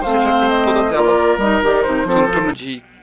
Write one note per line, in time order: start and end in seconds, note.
0.00 0.95 A3
0.00 0.93 C4
0.00 0.91 C5
0.00 0.48 F5
0.48 0.92 D#5
0.92 1.37 A#3
0.92 1.38 F4
0.92 2.07 A#4
0.92 1.37 D5
1.37 1.60 G3
1.37 1.63 D#4
1.37 1.62 D#5
1.63 1.85 D#3
1.63 1.84 G4
1.63 1.82 D5
1.82 2.04 C3
1.82 2.06 D#4
1.82 2.50 C5
2.04 2.49 F3
2.04 2.29 C4
2.04 2.53 A4
2.29 2.41 F4
2.45 2.54 D#4